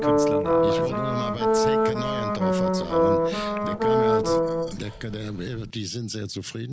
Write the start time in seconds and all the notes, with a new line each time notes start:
0.00 D3
0.42 E3
0.90 G#3
1.38 A3
1.92 G#3
2.38 F#3
2.89 E3
3.31 G#3
3.78 A3
4.22 E3